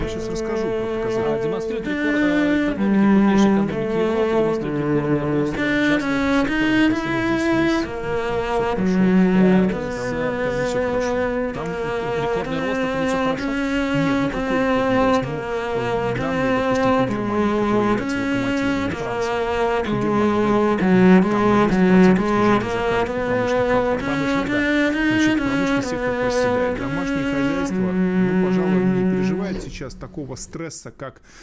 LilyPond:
\new Staff \with { instrumentName = "cello" } { \time 4/4 \tempo 4 = 65 a2 d'4 g4 | a4 d4 d'8 cis'8 dis'8 e'8~ | e'8 ais4 fis4 b4.~ | b8 ais4 c'4 cis'4 c'8~ |
c'8 ais4 c'4 gis4 cis'8~ | cis'8 ais4 gis4 fis8 gis8 fis8 | gis8 ais8 b4 cis'8 d'8 dis'8 cis'8 | b4 cis'4 fis2 | }